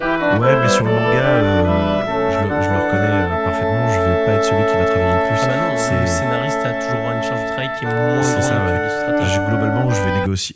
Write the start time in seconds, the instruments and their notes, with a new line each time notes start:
0.00 bassoon E3, horn E4, oboe G4, clarinet B4
0.18 horn D4, oboe F#4
0.40 bassoon A3, horn C4, oboe E4, clarinet C5
0.61 bassoon G3, horn B3
0.81 bassoon F#3, horn A3, oboe A4, clarinet D5
1.02 bassoon E3
1.22 bassoon D3, horn D4, oboe G4
1.44 oboe F#4
1.63 bassoon G3, oboe B4, clarinet E5
2.06 bassoon A3, horn C#4, oboe A4
2.45 bassoon D3, horn D4, clarinet F#5
2.67 bassoon E3
2.90 bassoon F#3
3.09 bassoon D3
3.27 bassoon A3, horn C#4, clarinet E5
7.81 bassoon D3, horn D4, clarinet F#5
9.05 bassoon D4
9.44 bassoon C#4
9.86 bassoon B3, oboe B4, clarinet G5